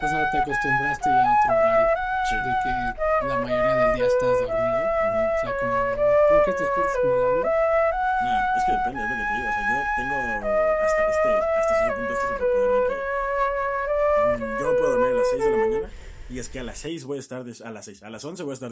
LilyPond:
\new Staff \with { instrumentName = "flute" } { \time 4/4 \tempo 4 = 121 fis''4 gis''4 fis''8 gis''8 e''4 | fis''2 dis''8 cis''8 dis''4 | b'4 e''2 cis''4 | d''4 cis''4 b'4 e''4 |
fis''2 gis''2~ | gis''4 dis''2 e''4 | cis''4 b'4 cis''2 | d''4 cis''8 b'4. a'4 | }